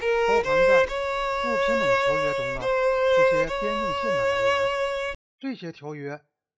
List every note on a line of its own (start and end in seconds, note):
0.00 0.43 A#4
0.43 0.86 C5
0.88 2.59 C#5
2.61 3.46 C5
3.47 5.15 C#5